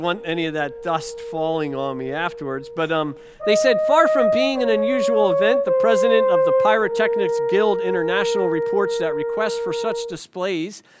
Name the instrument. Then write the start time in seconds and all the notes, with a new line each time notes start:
horn
0.00 A#4
3.40 D#5
4.54 C#5
5.66 C5
6.80 A#4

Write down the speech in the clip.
want any of that dust falling on me afterwards, but um, they said far from being an unusual event, the president of the Pyrotechnics Guild International reports that requests for such displays